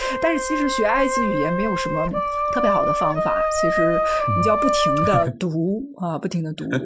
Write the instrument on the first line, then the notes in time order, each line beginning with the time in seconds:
flute
0.00 C5
2.11 D5
3.14 D#5
4.19 D5